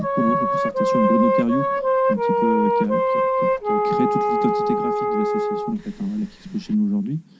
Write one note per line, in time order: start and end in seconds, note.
0.00 0.71 C#5
0.73 1.45 C5
1.46 1.81 C#5
1.81 2.15 C5
2.15 2.86 A#4
2.88 3.59 C5
3.60 5.74 G#4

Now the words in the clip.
en concertation avec Bruno Cariou, qui, est un petit peu, qui, a, qui a- a créé toute l'identité graphique de l'association, en fait, hein, voilà, qui expose chez nous aujourd'hui.